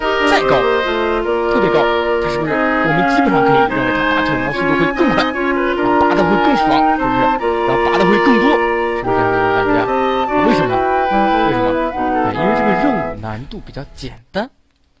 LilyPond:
<<
  \new Staff \with { instrumentName = "flute" } { \time 4/4 \tempo 4 = 146 dis''2. d''4~ | d''2 dis''4 f''4 | g''4 gis''2.~ | gis''2 ais''4 gis''4 |
g''4 a''4 ais''2~ | ais''2 g''4. a''8~ | a''2 g''2 | fis''8 e''8 fis''4 e''2 | }
  \new Staff \with { instrumentName = "oboe" } { \time 4/4 ais'4 c''2 ais'4~ | ais'2 gis'2 | ais'4 c''2 cis''4 | dis''4 cis''8 b'8 ais'2~ |
ais'4 c''4 d''2~ | d''2 ais'2 | dis''4 d''8 c''8 b'2~ | b'4. a'8 gis'2 | }
  \new Staff \with { instrumentName = "clarinet" } { \time 4/4 g'2 f'2~ | f'2 dis'4 cis'4~ | cis'4 dis'2 f'4 | dis'4 f'2. |
dis'2 f'2~ | f'2 g'2~ | g'4 fis'2 e'4~ | e'4 dis'4 b2 | }
  \new Staff \with { instrumentName = "bassoon" } { \time 4/4 dis'8 d'8 c'8 ais8 a4 ais4~ | ais2 c'4 cis'4 | ais4 gis2 cis'4 | c'4 cis'4 d'2 |
dis'4 c'4 ais2~ | ais2 dis'4. d'8 | c'4 d'4 e'4 g8 a8 | b4 b,4 e2 | }
>>